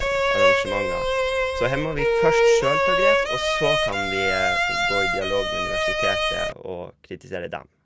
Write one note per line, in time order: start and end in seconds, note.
0.00 0.64 C#5
0.64 1.95 C5
1.97 2.61 A#4
2.61 3.25 C#5
3.25 3.90 D#5
3.92 5.21 F5
5.21 6.51 D#5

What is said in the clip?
arrangementer. Så her må vi først sjøl ta grep, og så kan vi eh, gå i dialog med universitetet og kritisere dem.